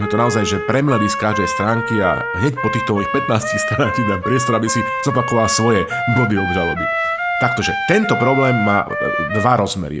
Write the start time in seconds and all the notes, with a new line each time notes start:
0.00 G#4
0.86 C#5
1.31 C5
1.69 A#4
2.56 C5
2.94 C#5
3.40 D#5
3.83 C5
4.21 C#5
4.66 C5
5.08 C#5
5.89 F5
6.35 G5
6.76 E5
7.17 F5
7.60 G5
8.02 F5
8.88 D5
9.29 D#5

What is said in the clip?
sme to naozaj že premleli z každej stránky a hneď po týchto mojich 15 stranách dám priestor, aby si zopakoval svoje body obžaloby. Taktože tento problém má dva rozmery.